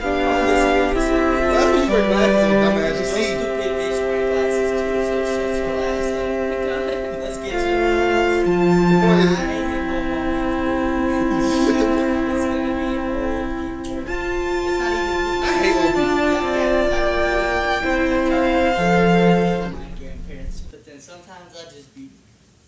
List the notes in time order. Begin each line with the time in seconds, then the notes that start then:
0.00 B3 D4 G4 F5
0.93 C4 E4 E5
1.40 F4 A4
1.87 G3 G4 B4 D5
2.80 C4 C5 E5
7.49 A3 F4 F5
8.46 F3 A5
9.37 C4 E4 G5
14.06 F4 A5
15.48 E4
15.95 D4 D5
16.41 C4
16.88 A#3 G5
17.81 C4 E4 C5
18.30 F5
18.77 F3 A4